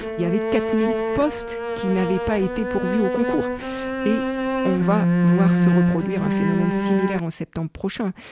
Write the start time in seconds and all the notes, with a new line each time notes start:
0.00 A3
1.21 A#3
2.40 B3
3.61 C4
4.79 F3
5.98 G3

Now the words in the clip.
il y avait 4000 postes qui n'avaient pas été pourvus au concours. Et on va voir se reproduire un phénomène similaire en septembre prochain.